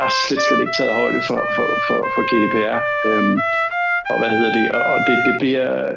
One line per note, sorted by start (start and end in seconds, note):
0.00 0.32 C5
0.36 0.65 D5
0.65 1.32 E5
1.35 2.02 D5
2.02 2.70 C5
2.72 3.36 D5
3.36 3.70 E5
3.70 4.04 F5
4.04 4.72 G5
4.72 5.39 F5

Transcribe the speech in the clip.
er slet, slet ikke taget højde for, for, for, for GDPR. Øhm, og hvad hedder det? Og det, det, bliver,